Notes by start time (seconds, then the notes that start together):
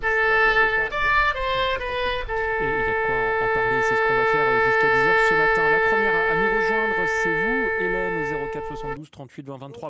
0.02 A4
0.91 D5
1.34 C5
1.79 B4
2.28 A4